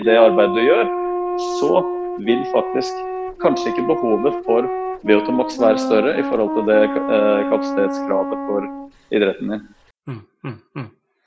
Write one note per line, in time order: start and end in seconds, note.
0.00 2.20 F4
2.20 3.31 F#4
3.35 4.41 F4
4.41 4.96 F#4
5.01 5.54 D#4
5.54 6.09 C4
6.10 6.37 C#4
6.41 6.68 D#4
6.68 8.90 C#4